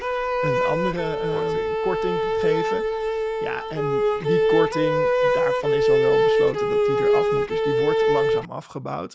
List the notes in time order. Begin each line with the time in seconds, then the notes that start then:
0.00 B4
0.96 A4
3.74 G#4
4.24 A4
4.70 B4
5.62 A4
6.54 G#4
7.48 A4